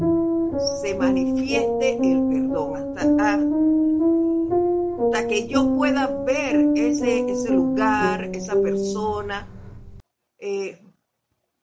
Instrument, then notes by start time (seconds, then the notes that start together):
tuba
0.00 E4
0.52 C#4
0.98 C4
1.51 A#3
1.98 C4
2.48 C#4
3.00 D4
3.50 D#4
3.99 E4
4.50 F4
4.98 A#3
5.52 C4
5.99 C#4
6.49 D4
7.00 B3
7.47 C4
8.00 F#3
8.50 G3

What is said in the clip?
se manifieste el perdón. Hasta, hasta que yo pueda ver ese, ese lugar, esa persona, eh,